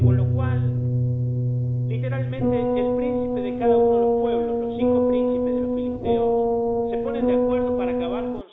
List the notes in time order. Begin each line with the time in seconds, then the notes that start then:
0.00 B2
2.40 B3
3.61 A#3
4.79 B3
6.04 A#3
7.20 B3